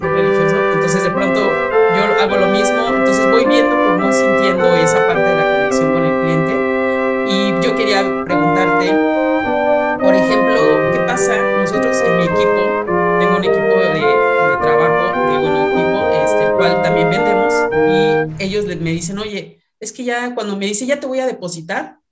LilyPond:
<<
  \new Staff \with { instrumentName = "trumpet" } { \time 4/4 \tempo 4 = 105 d''2 e''4 f''4 | g''4 e''4 d''4 e''4 | fis''4 g''4 e''2~ | e''2~ e''8 f''4 g''8~ |
g''4. dis''2 d''8~ | d''8 dis''4 c''4 d''4 dis''8~ | dis''8 f''4 d''4 g''4.~ | g''4 f''2 g''4 | }
  \new Staff \with { instrumentName = "horn" } { \time 4/4 b'2 c''2 | d''4 c''4. b'8 c''4~ | c''4 d''4 c''2~ | c''2~ c''8 ais'4. |
c''8 d''4 c''2 b'8~ | b'8 c''2 gis'4 ais'8~ | ais'8 c''4 ais'4 g'4. | c''2 ais'2 | }
  \new Staff \with { instrumentName = "trombone" } { \time 4/4 g'2. a'4 | g'2 f'4 g'4 | a'4 g'2.~ | g'2~ g'8 f'4 dis'8~ |
dis'8 d'4 dis'8 f'8 g'4.~ | g'4. dis'4 f'4 ais8~ | ais8 f'2~ f'8 d'8 dis'8~ | dis'2 d'4 ais4 | }
  \new Staff \with { instrumentName = "tuba" } { \time 4/4 g2 c'8 b8 a4 | b4 c'4 d'4 c'4 | b8 a8 b4 c'2~ | c'2~ c'8 d'4 dis'8~ |
dis'8 b4 c'4 dis8 f8 g8~ | g8 c'8 ais8 gis4 f4 g8~ | g8 a4 ais4 b4 c'8 | ais8 gis8 g8 gis8 ais4 dis4 | }
>>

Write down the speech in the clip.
es religioso. Entonces de pronto yo hago lo mismo, entonces voy viendo cómo voy sintiendo esa parte de la conexión con el cliente. Y yo quería preguntarte, por ejemplo, ¿qué pasa? Nosotros en mi equipo, tengo un equipo de, de trabajo, de bueno equipo, este, el cual también vendemos, y ellos me dicen, oye, es que ya cuando me dice, ya te voy a depositar,